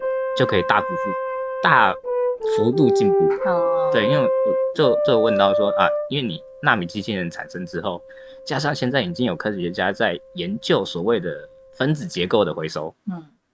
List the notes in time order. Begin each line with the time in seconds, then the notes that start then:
0.00 C5
2.04 B4
2.40 A4
2.72 G4
3.37 C5
4.80 D5
6.12 C5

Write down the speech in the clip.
就可以大幅幅大幅度进步。哦，对，因为我就就问到说啊，因为你纳米机器人产生之后，加上现在已经有科学家在研究所谓的分子结构的回收，嗯